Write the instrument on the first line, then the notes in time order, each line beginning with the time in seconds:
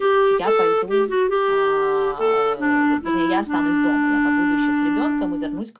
clarinet
0.00 G4
0.43 A4
0.87 G4
1.08 F#4
1.29 G4
2.16 A4
2.57 D4
3.01 E4
3.46 D4